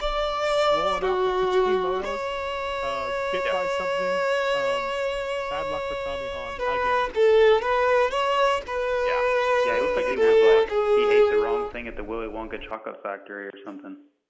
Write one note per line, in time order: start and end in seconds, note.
0.00 1.01 D5
1.01 2.02 F#4
2.04 6.59 C#5
6.59 7.10 B4
7.15 7.61 A4
7.61 8.10 B4
8.10 8.61 C#5
8.66 10.16 B4
10.16 10.66 A4
10.69 11.70 G#4